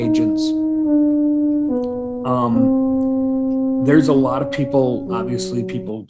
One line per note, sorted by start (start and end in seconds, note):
0.00 0.84 D#4
0.84 1.68 D4
1.68 2.52 B3
2.53 4.22 C4
4.22 5.06 C#4
5.06 5.89 F#3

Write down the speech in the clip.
agents. Um, there's a lot of people. Obviously, people